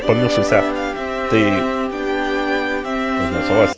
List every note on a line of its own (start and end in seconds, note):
0.00 0.94 B3
0.00 0.96 D4
0.00 3.73 G4
0.00 0.48 D5
0.48 0.71 E5
0.75 0.95 F5
0.95 1.90 C4
0.95 1.91 C4
0.95 1.88 E5
1.90 2.83 B3
1.90 2.84 D4
1.90 2.84 G5
2.83 3.73 C4
2.83 3.31 C4
2.83 3.31 E5
3.31 3.73 D4
3.31 3.73 F5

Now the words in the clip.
pamišusią. Tai Kuznecovas